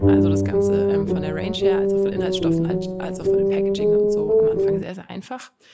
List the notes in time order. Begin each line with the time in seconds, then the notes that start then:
0.00 G2
0.51 G3
1.08 F#3
1.59 G3
2.16 F#3
2.41 E3
2.67 F#3
3.24 G3
3.77 G#3
4.27 A3
4.55 G3